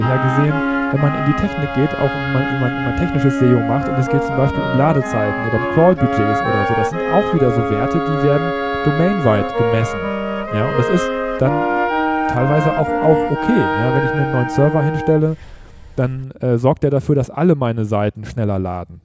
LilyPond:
<<
  \new Staff \with { instrumentName = "flute" } { \time 4/4 \tempo 4 = 126 gis'2 dis''4 f''4~ | f''2. dis''8 f''8~ | f''4. dis''4. cis''4~ | cis''8 f''4 g''4 gis''4 f''8~ |
f''1~ | f''4 dis''2. | f''4 g''4 f''2 | g''1 | }
  \new Staff \with { instrumentName = "oboe" } { \time 4/4 dis'4 f'4 gis'2~ | gis'1~ | gis'8 ais'2 gis'4.~ | gis'8 cis''2 dis''4 cis''8~ |
cis''1~ | cis''2 c''2 | ais'2 c''4 ais'4~ | ais'1 | }
  \new Staff \with { instrumentName = "clarinet" } { \time 4/4 c'4 cis'4 c'4 cis'4~ | cis'1~ | cis'2~ cis'8 c'4 f'8~ | f'8 gis'4 ais'4 gis'4.~ |
gis'1 | ais'2 gis'2 | f'4 dis'2 d'4 | dis'1 | }
  \new Staff \with { instrumentName = "bassoon" } { \time 4/4 gis4 cis'4 gis4 cis4~ | cis2~ cis8 cis'4. | c'8 ais8 gis8 fis4 gis4 cis8~ | cis8 cis'4 c'8 ais8 c'4 cis'8~ |
cis'2.~ cis'8 c'8 | ais8 gis8 g4 gis8 ais8 c'4 | d'4 dis'4 gis4 ais4 | dis1 | }
>>